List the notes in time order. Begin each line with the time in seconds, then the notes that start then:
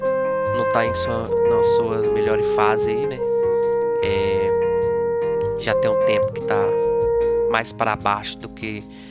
0.00 C5
1.27 A#4
1.87 G#4
3.17 A#4
5.68 C5
6.33 A#4